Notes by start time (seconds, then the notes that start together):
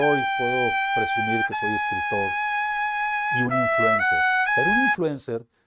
0.00 G5
1.51 G#5
3.50 E5
3.99 F#5
4.46 G#5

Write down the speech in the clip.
hoy puedo presumir que soy escritor y un influencer. Pero un influencer,